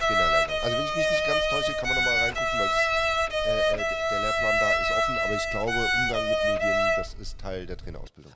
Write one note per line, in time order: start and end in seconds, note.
0.00 0.47 E5
0.48 1.84 D#5
1.84 2.31 F#5
2.35 3.29 E5
3.30 3.77 D#5
3.78 5.66 E5
5.66 6.13 F#5
6.13 6.59 D#5
6.59 7.07 E5